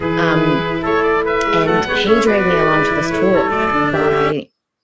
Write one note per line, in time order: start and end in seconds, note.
0.00 0.81 E3
0.00 1.64 E4
0.00 0.82 G#4
0.00 0.84 B4
0.82 1.45 A3
0.82 1.23 A4
0.82 1.03 C#5
1.03 1.23 D5
1.24 1.65 B4
1.24 1.66 E5
1.45 1.65 G#3
1.64 1.88 F#3
1.64 1.84 A3
1.64 1.86 A4
1.64 2.06 F#5
1.85 2.07 G#3
1.85 2.05 B3
1.85 1.95 C#5
1.95 2.05 B4
2.06 2.27 A3
2.06 2.26 C#4
2.06 2.25 C#5
2.06 2.27 E5
2.25 2.47 B3
2.25 2.68 F#4
2.25 3.29 B4
2.25 3.09 D5
2.49 2.70 A3
2.68 2.89 G#3
2.68 3.49 E4
2.89 3.10 E3
3.09 3.31 A3
3.09 3.50 C#5
3.31 3.51 G3
3.31 3.92 A4
3.49 3.71 F#3
3.49 3.70 A3
3.49 3.92 D5
3.71 3.92 D3
3.71 4.12 D4
3.92 4.32 A3
3.92 4.32 G4
3.92 4.32 E5
4.14 4.32 C#4